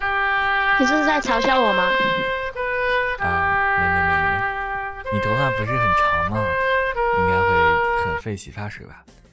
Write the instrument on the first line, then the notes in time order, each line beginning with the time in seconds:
oboe
0.00 G4
1.25 C5
2.55 B4
3.18 G4
5.04 C5
5.66 D5
6.34 C5
6.95 A#4